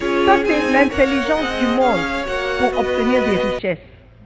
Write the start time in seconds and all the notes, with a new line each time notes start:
0.00 C#4 F4 G#4 C#5
0.44 C4 D#4 G#5
0.88 A#3 A#4 C#5 F#5
1.35 C4 G#4 D#5
1.80 C#4 C#5 F5
2.25 A#3 F#4 F#5
2.70 B3 B4 D#5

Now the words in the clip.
Ça, c'est l'intelligence du monde pour obtenir des richesses.